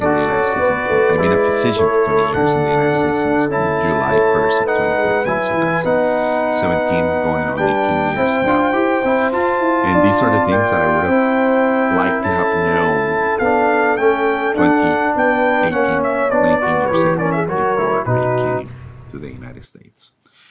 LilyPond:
<<
  \new Staff \with { instrumentName = "trumpet" } { \time 4/4 \tempo 4 = 103 d''2. cis''4 | fis''2 a''2 | fis''4 gis''4 fis''2~ | fis''4 g''2. |
a''2 g''2~ | g''4 a''2 f''4 | g''4 fis''4 g''4 fis''8 e''8 | d''4 cis''8 d''16 e''16 cis''4 b'4 | }
  \new Staff \with { instrumentName = "horn" } { \time 4/4 a'4 b'2 a'4~ | a'2. cis''4 | b'1~ | b'2 c''2~ |
c''4 d''2 c''4~ | c''8 ais'8 a'2.~ | a'2 b'4 cis''4~ | cis''8 b'4 ais'16 gis'16 ais'4 fis'4 | }
  \new Staff \with { instrumentName = "trombone" } { \time 4/4 fis'2 e'2 | d'2 e'2 | dis'4 e'4 dis'2~ | dis'4 d'4 e'8 f'8 g'8 e'8 |
f'2. e'4~ | e'2. d'4 | cis'4 d'2 cis'4 | d'8 fis'8 g'8 cis'8 fis'8 e'8 dis'4 | }
  \new Staff \with { instrumentName = "tuba" } { \time 4/4 d'8 cis'8 b8 a8 gis4 a4 | d4 d'4 cis'4 a4~ | a8 gis8 fis8 e8 b2~ | b4 g4 c'8 d'8 e'8 c'8 |
f'8 e'8 d'8 c'8 ais4 c'4~ | c'4 cis'2 b4 | a4 d'4 b4 ais4 | b4 e4 fis4 b,4 | }
>>